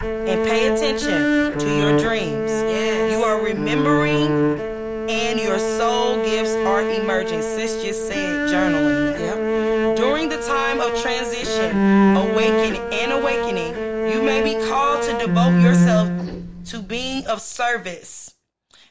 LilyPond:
\new Staff \with { instrumentName = "cello" } { \time 4/4 \tempo 4 = 118 a2 d'4 d4 | a2. d4~ | d4 a2.~ | a1 |
d'2 a2 | ais2~ ais8 a8 g4 | a4 ais2 a4~ | a4 ais4 f2 | }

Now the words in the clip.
and pay attention to your dreams. Yes. You are remembering and your soul gifts are emerging. Sis just said journaling. Yep. During the time of transition, awakening and awakening, you may be called to devote yourself to being of service.